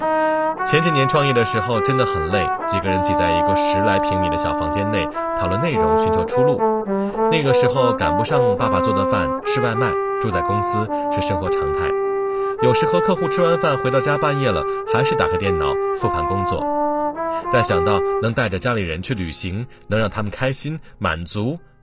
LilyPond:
\new Staff \with { instrumentName = "trombone" } { \time 4/4 \tempo 4 = 105 dis'4 fis'2 g'4 | fis'8 e'8 d'2.~ | d'4 e'4 a4 b8 a8 | g8 a8 b8 c'8 d'8 b8 c'4~ |
c'8 gis'8 g'4 f'4 d'4 | g'2 a'4 g'4~ | g'2 a'4 g'4 | f'4 d'4 e'8 f'8 g'4 | }